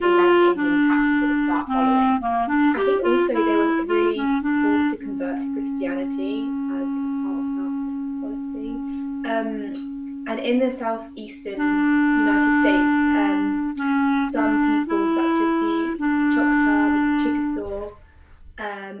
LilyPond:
\new Staff \with { instrumentName = "clarinet" } { \time 4/4 \tempo 4 = 109 f'4 d'2 c'4 | ais8 d'8 g'8 f'8 e'4 f'8 cis'8 | d'4 cis'2.~ | cis'1~ |
cis'1~ | cis'4 d'2.~ | d'4 cis'4 d'4 e'4~ | e'4 d'2. | }